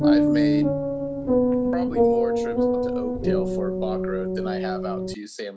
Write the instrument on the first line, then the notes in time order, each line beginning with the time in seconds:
tuba
0.00 D4
0.62 C#4
1.27 B3
1.95 A#3
2.55 B3
3.25 F#3